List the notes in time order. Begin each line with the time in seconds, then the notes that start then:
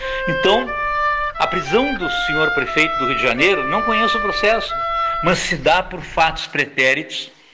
0.00 C5
0.65 D5
1.34 E5
1.65 G5
2.00 F5
2.65 E5
3.36 D5
4.68 E5